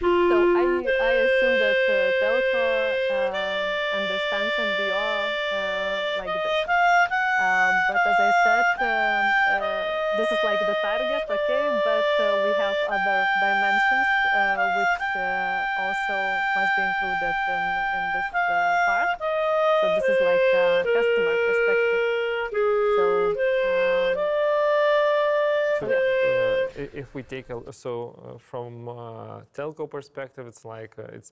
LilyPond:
\new Staff \with { instrumentName = "clarinet" } { \time 4/4 \tempo 4 = 72 f'4 c''2. | d''2.~ d''8 dis''8 | f''8 fis''4 f''4 g''4 dis''8~ | dis''4. d''2 g''8~ |
g''4. f''8 g''2~ | g''2 f''4 dis''4 | c''4 ais'2 gis'4 | c''4 d''2 c''4 | }